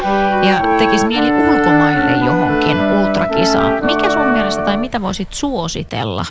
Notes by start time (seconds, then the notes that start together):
0.00 G3 B4 G5
0.06 G4
0.29 F#4
0.56 A3 E4 C#5
1.10 D3 D4 A4 F#5
1.66 D4
1.93 C#4
2.19 B3 B4
2.47 A3
2.74 G3 E5
3.27 A3 C#4 A4
3.56 G4
3.78 D3 A3 F#4 D5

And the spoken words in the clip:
ja tekisi mieli ulkomaille johonkin ultrakisaa. Mikä sun mielestä tai mitä voisit suositella?